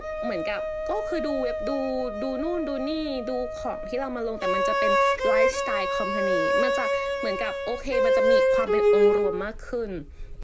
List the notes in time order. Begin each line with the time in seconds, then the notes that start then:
0.00 D#5
4.41 C#5
5.19 C5
5.52 C#5
7.91 C5
8.66 G#4